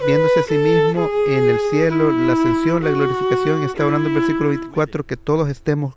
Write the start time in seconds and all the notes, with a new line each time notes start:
0.00 B4
0.48 A4
0.95 G#4
1.89 E4
2.81 F#4
3.77 E4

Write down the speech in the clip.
viéndose a sí mismo en el cielo, la ascensión, la glorificación, está orando el versículo 24 que todos estemos